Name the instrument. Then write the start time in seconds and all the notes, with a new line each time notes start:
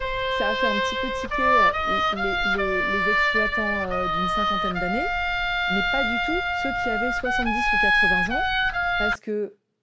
oboe
0.00 C5
1.30 D5
1.73 D#5
2.16 F5
2.57 D5
3.90 D#5
4.74 F5
7.24 F#5
7.45 G#5
8.29 F#5
8.72 F5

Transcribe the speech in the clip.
ça a fait un petit peu tiquer les exploitants d'une cinquantaine d'années, mais pas du tout ceux qui avaient 70 ou 80 ans parce que